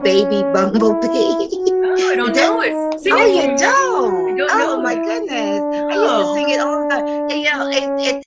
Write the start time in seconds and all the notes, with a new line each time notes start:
0.00 C#4
0.75 E4
1.52 F#4
2.25 E4
2.62 D#4
3.02 C#4
3.76 F#4
4.52 E4
5.27 D4
7.49 C#4